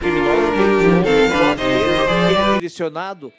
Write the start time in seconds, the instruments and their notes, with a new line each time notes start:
0.01 cello A#3, viola D4, violin F4 A#4
0.26 cello A3
0.54 cello G3, violin G4
0.80 cello F3
1.02 cello D#3, viola C4, violin A4 F5
1.29 cello D3, viola D4, violin B4
1.56 cello C3, viola D#4, violin C5 D#5
1.82 cello D#3, viola F4
1.97 viola G4
2.07 cello F3, viola G#4, violin D5
2.34 cello G3, viola G4, violin B4